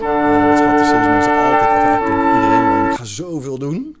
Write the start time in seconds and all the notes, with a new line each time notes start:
0.00 D3 D4 A4 F#5
1.02 D4
1.50 G5
1.99 C#4 E4 A5